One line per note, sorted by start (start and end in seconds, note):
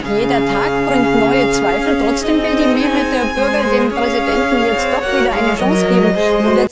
0.00 1.68 C#3
0.00 2.20 C#4
0.00 3.35 G#4
0.00 2.21 F5
1.70 2.25 C#4
2.20 3.35 C4
2.20 3.31 D#4
2.20 2.77 D#5
2.79 3.90 G#5
3.35 3.90 G#3
3.35 5.04 G#4
3.35 3.90 C5
3.90 4.73 C#4
3.90 6.12 C#5
3.90 5.00 F5
4.76 5.03 C4
5.00 5.30 A#3
5.00 5.31 F#4
5.00 5.28 F#5
5.31 5.59 G#3
5.31 5.58 G#4
5.31 5.57 F5
5.57 6.15 F#3
5.57 6.13 A#4
5.57 6.67 D#5
6.12 6.67 G#3
6.12 6.42 G#4
6.12 6.67 C5
6.43 6.67 F#4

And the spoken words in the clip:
Jeder Tag bringt neue Zweifel. Trotzdem will die Mehrheit der Bürger dem Präsidenten jetzt doch wieder eine Chance geben. Wundert